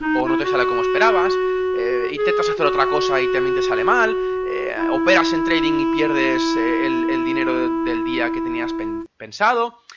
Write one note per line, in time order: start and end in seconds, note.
0.00 0.22 D#4
0.23 0.42 E4
0.42 2.14 F#4
2.14 2.57 G#4
2.57 4.73 F#4
4.76 9.06 E4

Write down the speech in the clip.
o no te sale como esperabas, eh, intentas hacer otra cosa y también te sale mal, eh, operas en trading y pierdes eh, el, dinero del día que tenías pensado.